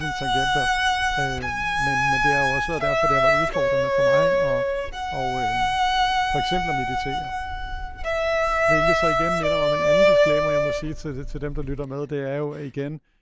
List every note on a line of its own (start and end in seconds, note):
0.00 1.40 F#5
1.42 2.80 G#5
2.80 3.50 E5
3.53 4.91 C#5
4.91 8.03 F#5
8.03 9.42 E5
9.42 10.82 D5